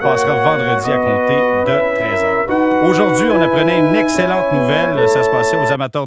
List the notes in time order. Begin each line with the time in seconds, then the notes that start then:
0.00 A#3 F#4 C#5 F#5
0.83 B3 B4 D#5
1.63 C#4 E4 E5
2.09 A#4
2.47 D#4 F#4 B4 F#5
3.28 E4 G#5
3.72 D#4
4.14 C#4 C#5
4.52 B3
4.95 A3 A5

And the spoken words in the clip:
passera vendredi à compter de 13 heures. Aujourd'hui, on apprenait une excellente nouvelle. Ça se passait aux amateurs